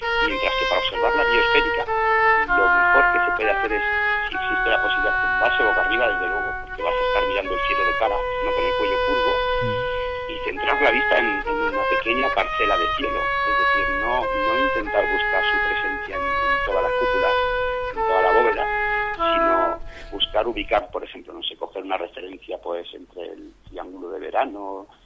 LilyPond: \new Staff \with { instrumentName = "oboe" } { \time 4/4 \tempo 4 = 97 ais'8 c''4 ais'4. a'4 | f'4. g'8 gis'4 fis'4~ | fis'2. b'4 | cis''4 b'2.~ |
b'4 gis'4. ais'8 c''8 cis''8 | dis''4 cis''2 c''4 | gis'2 cis''4 b'4~ | b'4 a'4 gis'4 e'4 | }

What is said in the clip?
Mientras que para observar la biosférica, lo mejor que se puede hacer es si existe la posibilidad tumbarse boca arriba, desde luego, porque vas a estar mirando el cielo de cara, no con el cuello curvo, y centrar la vista en, una pequeña parcela de cielo, es decir, no, no intentar buscar su presencia en, toda la cúpula, en toda la bóveda, sino buscar ubicar, por ejemplo, no sé, coger una referencia pues entre el triángulo de verano,